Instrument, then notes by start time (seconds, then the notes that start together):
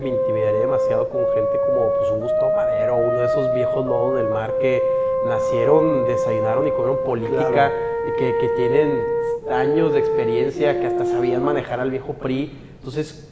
horn
0.00 C5
1.11 C#5
2.20 D#5
3.86 C#5
4.45 C5
7.19 A#4
9.42 A4
10.54 F4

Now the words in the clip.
me intimidaría demasiado con gente como pues, un Gustavo Madero, uno de esos viejos lobos del mar que nacieron, desayunaron y comieron política, claro. que, que, tienen años de experiencia, que hasta sabían manejar al viejo PRI. Entonces,